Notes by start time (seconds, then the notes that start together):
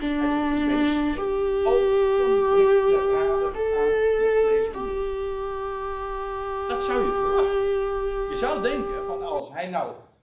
0.00 D4
1.17 G4
3.55 A4
4.73 G4